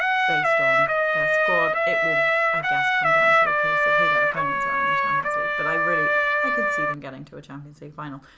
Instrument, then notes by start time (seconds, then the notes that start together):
trumpet
0.00 F#5
0.43 E5
0.88 D#5
1.74 E5
2.63 F#5
3.04 E5
3.46 D5
4.35 C#5
5.23 D5